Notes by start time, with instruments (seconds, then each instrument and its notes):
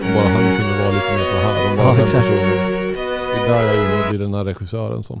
0.00 cello F#3, viola C#4, violin A#4 F#5
0.59 cello A#3, viola F#4, violin C#5
0.90 violin F5
1.16 cello B3, violin D#5
1.47 violin B4
1.75 cello F#3, violin A#4 C#5
2.94 cello B3, violin B4 D#5
3.54 cello A#3, viola G#4, violin E5
3.85 cello G#3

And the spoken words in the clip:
Om bara han kunde vara lite mer så här. Om bara Ja, den exakt. personen. Det är där jag är inne och blir den här regissören som.